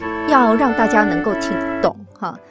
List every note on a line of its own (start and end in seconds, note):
0.00 0.64 A3
0.00 0.63 E4
0.00 1.88 A4
0.00 0.62 C#5
0.62 1.26 D4
0.62 1.25 F#5
1.26 1.88 C#4
1.26 1.88 E4
1.26 1.88 E5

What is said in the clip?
要让大家能够听懂哈。